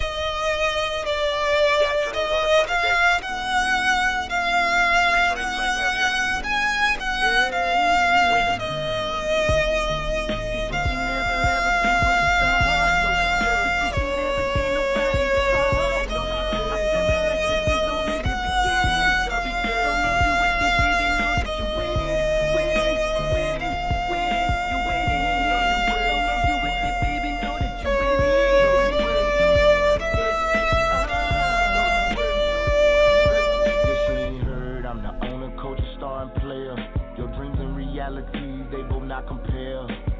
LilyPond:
\new Staff \with { instrumentName = "violin" } { \time 4/4 \tempo 4 = 56 dis''4 d''4 dis''8 f''8 fis''4 | f''4 fis''4 gis''8 fis''8 f''4 | dis''2 f''2~ | f''4 cis''2 dis''4~ |
dis''4 fis''4 f''2 | dis''2 f''2~ | f''2 cis''4 d''4 | e''4 f''4 d''2 | }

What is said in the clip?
Got dreams on a sunny day. Six rings like MJ. Yeah. Winning. She said she never ever been with a star. She said she realities, they both not compare.